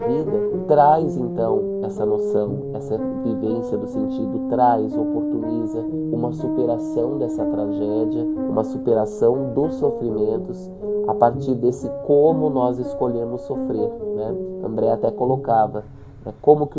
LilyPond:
\new Staff \with { instrumentName = "tuba" } { \time 4/4 \tempo 4 = 122 ais8 gis8 fis4 f4 g4 | gis4 cis4 c'4 b4 | c'2 d'4 dis'4 | dis4 dis'2 d'4 |
dis'4 c'4 gis4 cis'8 c'8 | ais8 gis8 fis4 gis4 cis4 | cis'4 c'4 cis'4. c'8 | ais8 gis8 fis4 gis4 cis4 | }